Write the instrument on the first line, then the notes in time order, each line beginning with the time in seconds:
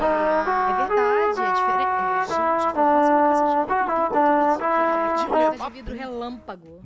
trombone
0.00 D#4
0.45 F#4
0.89 G#4
1.36 F#4
2.30 E4
2.75 D4
3.69 F#4
3.87 E4
4.13 D4
4.59 E4
5.32 D#4